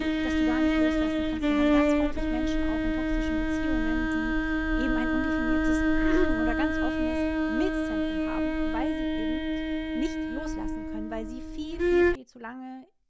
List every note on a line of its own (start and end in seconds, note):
0.00 1.41 D#4
1.41 2.12 D4
2.16 11.79 D#4
11.79 12.15 F4